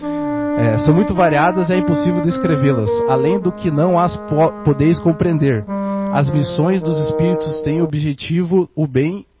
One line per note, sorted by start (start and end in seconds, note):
0.00 1.13 D4
1.13 1.69 D#4
1.70 2.27 D4
2.27 2.84 C4
2.84 3.39 A#3
3.39 5.66 G#3
5.66 6.22 G3
6.23 6.78 F3
6.78 7.90 D#3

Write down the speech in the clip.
É, são muito variadas é impossível descrevê-las. Além do que não as po podeis compreender as missões dos espíritos têm objetivo o bem,